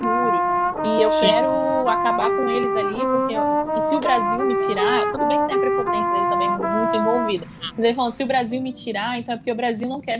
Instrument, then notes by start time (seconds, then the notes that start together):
trombone
0.00 F4
0.76 D#4
1.85 F4
2.21 G4
2.96 C4
3.33 D4
3.65 D#4
4.04 F4
4.38 G4
4.77 G#4
5.16 D4
5.50 G4
5.85 F4
6.61 E4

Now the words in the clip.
muro. E eu Sim. quero acabar com eles ali, porque eu- e se o Brasil me tirar, tudo bem que tem a prepotência dele também muito envolvida. Mas ele falando, se o Brasil me tirar, então é porque o Brasil não quer